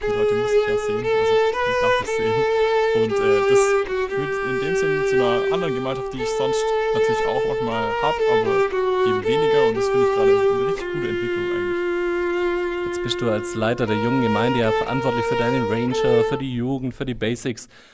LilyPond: \new Staff \with { instrumentName = "violin" } { \time 4/4 \tempo 4 = 117 gis'2 a'4 b'4 | a'2 g'4. fis'8 | g'1 | a'2. ais'4 |
a'8 g'8 fis'4 a'4 g'4~ | g'4 f'2.~ | f'2. ais'4~ | ais'8 a'8 ais'2 a'4 | }